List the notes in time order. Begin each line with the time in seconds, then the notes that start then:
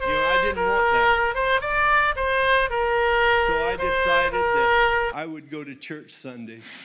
0.00 C5
0.55 A#4
1.34 C5
1.60 D5
2.15 C5
2.70 A#4
3.78 C5
4.31 A#4